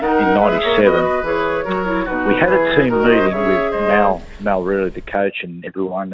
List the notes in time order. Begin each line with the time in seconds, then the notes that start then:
0.00 D#3 D#4 A#4 F#5
0.40 G#3 G#4 B4 E5
0.61 A#3 C#5
0.82 B3 F#4 D#5
1.03 B4
1.22 E3 G#4 C#5
1.64 F#3 F#4 A#4
1.86 E4
2.04 B2 D#4 F#4 B4
2.46 E3 E4 G#4
2.88 D#3 F#4 A#4 D#5
3.10 C5
3.29 C#3 G#4 C#5 E5
3.71 G#3 C5 D#5